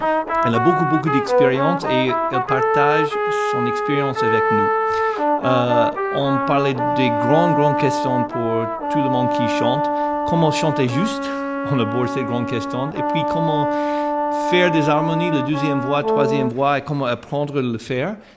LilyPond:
\new Staff \with { instrumentName = "trombone" } { \time 4/4 \tempo 4 = 116 dis'8 e'8 fis'4 gis'8 b8 cis'8 dis'8 | e'8 fis'16 gis'16 a'4 gis'2 | a'2 d'8 cis'8 d'8 g'8 | cis'4 d'2. |
e'4 d'2.~ | d'4 cis'2.~ | cis'4 d'2.~ | d'2 cis'4 a4 | }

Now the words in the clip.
Elle a beaucoup, beaucoup d'expérience et elle partage son expérience avec nous. On parlait des grandes, grandes questions pour tout le monde qui chante. Comment chanter juste? On aborde ces grandes questions. Et puis, comment faire des harmonies, la deuxième voix, troisième voix, et comment apprendre à le faire,